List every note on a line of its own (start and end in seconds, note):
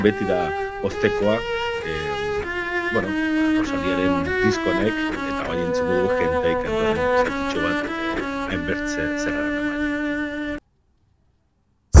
0.00 0.91 G4
0.92 1.23 G#4
1.23 1.82 A#4
1.82 2.42 G#4
2.43 3.03 F4
3.03 3.64 D#4
3.65 4.25 C#4
4.25 4.53 F#4
4.53 4.83 E4
4.83 5.13 D#4
5.15 5.45 C#4
5.45 6.66 B3
6.66 6.96 A3
6.96 7.26 B3
7.28 7.55 C#4
7.55 7.86 D4
7.87 8.17 E4
8.20 8.50 C#4
8.51 10.58 D4